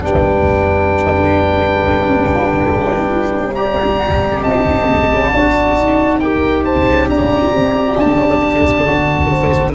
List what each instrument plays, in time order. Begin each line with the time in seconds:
0.00 tuba G3, trombone D4, horn B4, oboe G5
3.55 trombone G4, horn D5, oboe A#5
4.41 tuba C4, horn D#5, oboe A5
5.31 tuba D4, trombone F#4, horn D5
5.77 tuba D#4
6.19 trombone G4, horn A#4, oboe G5
6.64 horn C5, oboe A5
7.06 tuba D4, horn D5, oboe A#5
7.54 tuba C4
7.96 tuba D4, oboe A5
8.85 tuba D3, trombone F#4
9.29 horn C5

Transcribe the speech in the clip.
I try to try to lead lead the way in, in my own little way. So uh, you know, for me to go out is, is huge and and be hands on and you know let the kids put a put a face with the